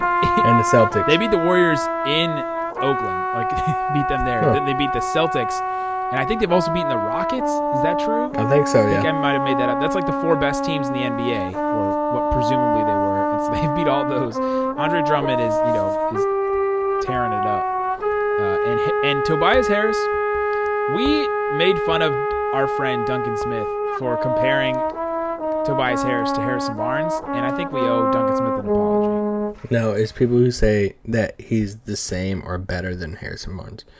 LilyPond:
\new Staff \with { instrumentName = "trombone" } { \time 4/4 \tempo 4 = 65 f'4 e'2 fis'4~ | fis'2. e'4 | d'4 cis'2.~ | cis'8 d'2. c'8 |
d'8 dis'4 g'4 fis'4 gis'8~ | gis'1~ | gis'2 dis'4 e'8 dis'8 | cis'4 dis'8 cis'8 c'4 gis4 | }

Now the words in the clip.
and the Celtics. They beat the Warriors in Oakland. Like they beat them there. Huh. Then they beat the Celtics, and I think they've also beaten the Rockets. Is that true? I think so. I think Yeah. I might have made that up. That's like the four best teams in the NBA, or what presumably they were, and so they've beat all those. Andre Drummond is, you know, is tearing it up, uh, and and Tobias Harris. We made fun of our friend Duncan Smith for comparing Tobias Harris to Harrison Barnes, and I think we owe Duncan Smith an apology. No, it's people who say that he's the same or better than Harrison Barnes.